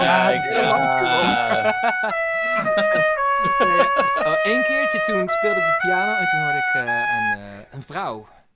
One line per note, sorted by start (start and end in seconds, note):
0.00 2.09 F#5
2.09 2.63 E5
2.64 3.16 D#5
3.16 4.19 C#5
4.19 5.25 D#5
5.27 5.79 E5
5.79 6.85 F#5
6.85 7.38 G#5